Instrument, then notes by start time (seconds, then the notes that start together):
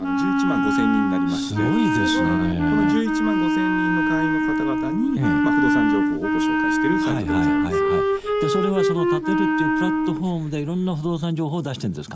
clarinet
0.00 C#4
1.52 D#4
2.55 D4
3.02 D#4
5.19 D4
6.19 D#4
7.23 D4
7.68 G4
8.23 G#4
8.72 G4
8.94 F4
9.20 D#4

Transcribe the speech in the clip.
あの11万5千人になりまして。すごいですね。この11万5千人の会員の方々に、ええ、まあ、不動産情報をご紹介しているサイトでございます。はいはいはい、はい、で、それはその建てるっていうプラットフォームでいろんな不動産情報を出してるんですか？